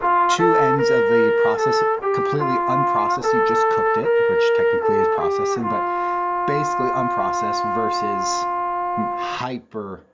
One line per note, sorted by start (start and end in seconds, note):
0.01 0.39 F4
0.39 0.78 A4
0.78 1.58 A#4
1.58 1.98 A4
2.02 2.39 G4
2.39 3.19 F4
3.23 4.03 A4
4.03 4.82 A#4
4.82 5.20 A4
5.20 5.60 G4
5.60 9.39 F4